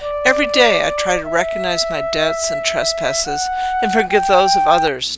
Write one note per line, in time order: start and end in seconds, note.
0.00 1.23 D5
1.23 3.24 E5
3.24 4.06 F#5
4.08 4.88 G5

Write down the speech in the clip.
Every day I try to recognize my debts and trespasses and forgive those of others,